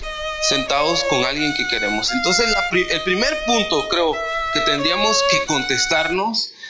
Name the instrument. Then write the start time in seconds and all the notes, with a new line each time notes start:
violin
0.02 D#5
0.67 C#5
1.36 F#5
2.07 F5
2.71 D#5
4.12 E5
4.78 C#5
5.47 F#5